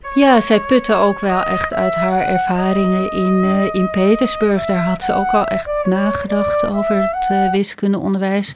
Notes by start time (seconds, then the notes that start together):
0.03 C#5
1.27 D#5
1.71 E5
2.10 F#5
2.54 D#5
4.55 E5
4.99 F#5
5.42 E5
5.65 D5
5.83 C#5
6.28 D5
6.73 E5
7.13 F#5